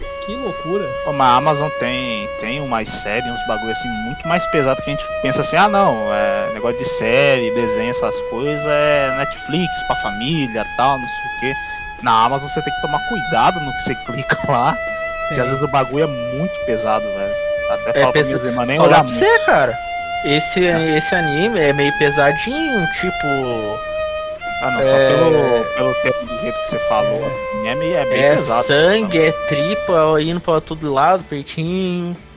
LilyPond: \new Staff \with { instrumentName = "violin" } { \time 4/4 \tempo 4 = 64 cis''2. fis''4~ | fis''8 e''8 dis''4 cis''4 b'4~ | b'4 e''4 fis''4 gis''4~ | gis''4 fis''2 e''4~ |
e''4 d''2. | dis''4 f''4 g''4 gis''4 | g''8 f''8 dis''4 f''8 dis''8 d''4 | dis''8 d''8 c''2 d''4 | }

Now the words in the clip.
Que loucura. Pô, mas a Amazon tem, tem umas séries, uns bagulho assim, muito mais pesado que a gente pensa assim, ah não, é, negócio de série, desenho, essas coisas, é Netflix pra família tal, não sei o que. Na Amazon você tem que tomar cuidado no que você clica lá, porque às Tem. vezes o bagulho é muito pesado, velho. Até É falo pra pesa- minhas irmãs nem Falar olhar pra muito. você, cara. Esse, esse anime é meio pesadinho, tipo. Ah não, É. só pelo, pelo tempo do jeito que você falou, É. assim, é, meio, é bem É pesado. sangue, é tripa indo pra todo lado, peitinho.